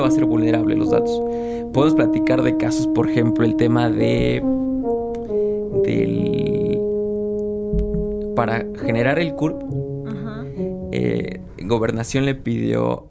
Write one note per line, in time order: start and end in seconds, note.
0.00 0.85 D#4
0.85 1.74 A#3
1.74 3.95 D#4
3.97 4.41 C#4
4.41 4.83 C4
4.83 5.27 A#3
5.27 5.71 G#3
5.72 6.14 G3
6.14 8.79 G#3
8.81 9.69 C#4
9.69 10.56 C#3
10.56 11.44 F#3